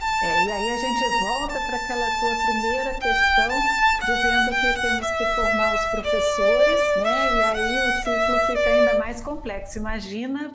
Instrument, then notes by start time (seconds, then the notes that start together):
violin
0.00 A5
0.47 A#5
1.49 A5
3.00 G5
3.49 A5
4.00 F#5
4.51 G5
4.76 F#5
5.01 E5
6.04 D5
7.04 E5
7.54 F#5
8.05 E5
8.55 D5